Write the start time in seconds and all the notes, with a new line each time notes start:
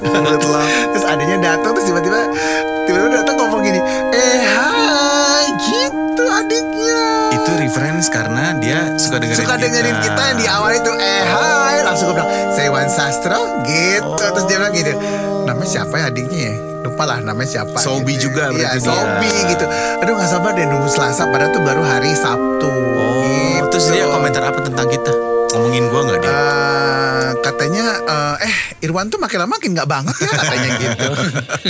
0.00 D4 F4 A#4 G#5
2.34 D#4 G5
2.96 D4
3.54 C4 C5 G#5
4.70 D4 F4 A#4
5.88 D#4 G5
8.22 D#3
10.61 A#3 D4 F5
14.10 D#3 G4 D#5
18.80 A#3 D4 F5
20.57 G#4
21.17 B3 G4 G5
22.32 C4 D#5
23.51 A3 F4 F5
24.71 A#3 D5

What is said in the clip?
mulut lo terus adiknya datang terus tiba-tiba tiba-tiba datang ngomong gini eh hai gitu adiknya Itu reference karena dia suka dengerin suka kita. dengerin kita yang di awal itu eh hai langsung gue bilang saya Iwan Sastro gitu terus dia bilang gitu namanya siapa ya adiknya ya lupa lah namanya siapa Sobi gitu. juga iya berarti dia. Sobi gitu aduh nggak sabar deh nunggu Selasa padahal tuh baru hari Sabtu Oh, gitu. terus dia komentar apa tentang kita? Ngomongin gua nggak dia? Eh, katanya eh, eh Irwan tuh makin lama makin nggak banget ya katanya gitu